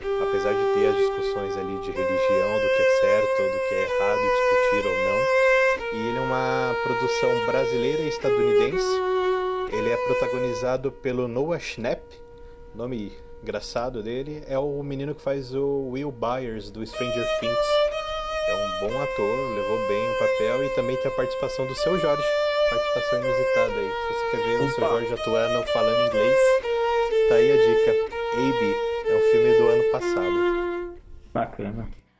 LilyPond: \new Staff \with { instrumentName = "violin" } { \time 4/4 \tempo 4 = 62 g'2 c''2 | b'4 c''4 ais'2~ | ais'8 gis'8 fis'4 b'4 ais'4~ | ais'1~ |
ais'4. dis''8 d''8 dis''4 c''8~ | c''2~ c''8 d''4. | c''8 ais'4. dis''8 d''8 c''8 ais'8 | a'4 ais'4 a'4 f'4 | }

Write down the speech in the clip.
apesar de ter as discussões ali de religião, do que é certo, do que é errado discutir ou não. E ele é uma produção brasileira e estadunidense. Ele é protagonizado pelo Noah Schnapp, nome engraçado dele, é o menino que faz o Will Byers do Stranger Things. É um bom ator, levou bem o papel e também tem a participação do seu Jorge, participação inusitada aí. Se você quer ver Opa. o seu Jorge atuando falando inglês, tá aí a dica. Abe é um filme do ano passado. Bacana.